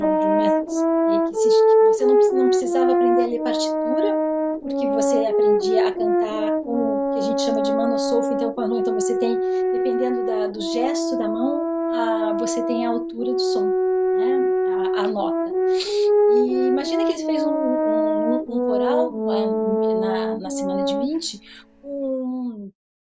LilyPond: \new Staff \with { instrumentName = "horn" } { \time 4/4 \tempo 4 = 91 dis'4 e'4 a'4 gis'8 fis'8 | f'4 dis'2 cis'4 | gis'8 fis'8 f'8 dis'8 cis'2~ | cis'4 fis'2. |
e'1 | fis'2. e'8 fis'8 | gis'4 fis'8 e'8 dis'2 | b4 a2 cis'4 | }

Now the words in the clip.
um, de um método que, que, se, que, você não, não precisava aprender a ler partitura, porque você aprendia a cantar com o que a gente chama de manosolfo, então quando então você tem, dependendo da, do gesto da mão, a, você tem a altura do som né, a, a, nota. E imagina que ele fez um, um, um coral na, na semana de 20 com,